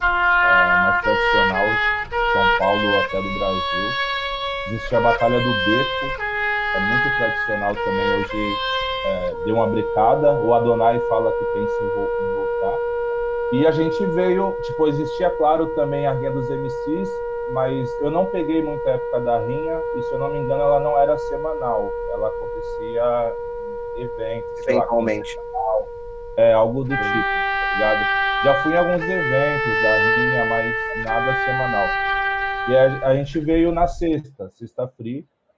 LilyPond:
\new Staff \with { instrumentName = "oboe" } { \time 4/4 \tempo 4 = 58 f'4 ais'8 gis'8 ais'8 c''8 cis''4~ | cis''8. ais'16 c''4 gis'4. ais'8 | c''4 ais'2.~ | ais'1~ |
ais'1~ | ais'1~ | ais'2 g'2 | a'2 g'2 | }